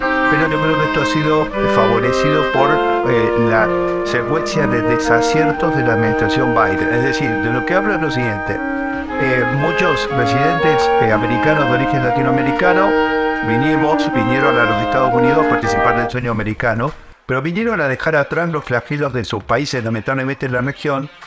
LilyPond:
<<
  \new Staff \with { instrumentName = "flute" } { \time 4/4 \tempo 4 = 119 c''2. d''4 | dis''4 f''4 d''2~ | d''4 dis''4 f''4 g''4~ | g''1~ |
g''2 gis''2 | f''4 g''4 gis''4 f''4~ | f''4 g''2.~ | g''4 f''2 dis''4 | }
  \new Staff \with { instrumentName = "oboe" } { \time 4/4 g'4 c''2 b'4 | c''2 ais'2~ | ais'1~ | ais'1~ |
ais'2 gis'4 c''4 | cis''2 c''2 | ais'1 | c''2 ais'8 gis'8 g'4 | }
  \new Staff \with { instrumentName = "clarinet" } { \time 4/4 dis'2. g'4~ | g'4 f'2.~ | f'4 dis'4. d'8 dis'4~ | dis'1~ |
dis'2. gis'4~ | gis'4 ais'4 dis'2 | d'4 dis'2.~ | dis'2 d'4 ais4 | }
  \new Staff \with { instrumentName = "bassoon" } { \time 4/4 c'4 gis2 g4 | c'4 a4 ais4 f4 | gis4 g8 dis8 ais4 dis4~ | dis1 |
dis'4 cis'4 c'4 gis4 | cis'4 ais4 gis2 | ais4 dis2 dis'8 d'8 | c'8 ais8 gis4 ais4 dis4 | }
>>